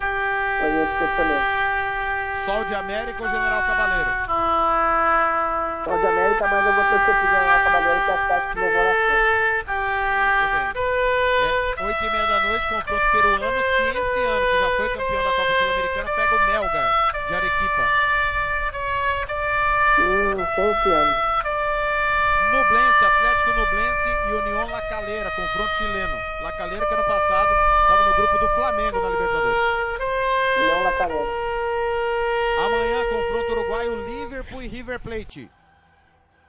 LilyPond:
\new Staff \with { instrumentName = "oboe" } { \time 4/4 \tempo 4 = 56 g'2. fis'4 | e'4. a'8 g'2 | a'4 g'4 b'4 e''4 | d''8 c''8 b'4 c''4 d''8 e''8 |
d''4. cis''8 d''4 e''4 | d''2. dis''4~ | dis''4 d''2 ais'4 | c''4 ais'2. | }